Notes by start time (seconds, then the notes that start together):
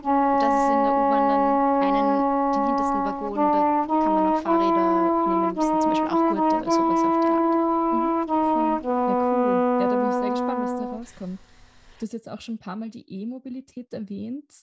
0.00 C#4
3.32 D4
3.86 D#4
4.42 E4
5.53 D#4
6.08 E4
6.34 D#4
6.62 E4
8.25 D#4
8.80 B3